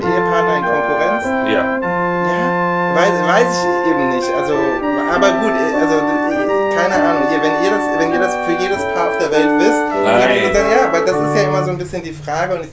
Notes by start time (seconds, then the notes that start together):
0.00 F3 F4 A4 A5
0.61 A#3 D5 G5
1.22 C4 E4 C5
1.81 F3 F4 A5
3.62 F4
4.21 G5
4.51 E4 G4 A5
4.80 D4 D5 A#5
5.14 C4 E5 A5
5.72 D4 F#4 D5
6.30 D#4 G4 G5
6.46 G3 A#5
6.88 D4 F#4 A5
8.10 B3 G5
8.72 C#4 E4 A4
9.32 D4 F#5
9.90 G3 B4 E5
10.21 C#4
10.37 B3
10.51 A3 C#4 A4
11.10 D3 F#4 D5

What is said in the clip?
Ehepartner in Konkurrenz? Ja. Ja? Weiß, weiß ich eben nicht. Also, aber gut, also keine Ahnung. Ihr, wenn ihr das, wenn ihr das für jedes Paar auf der Welt wisst, Nein. dann ja, aber das ist ja immer so ein bisschen die Frage und ich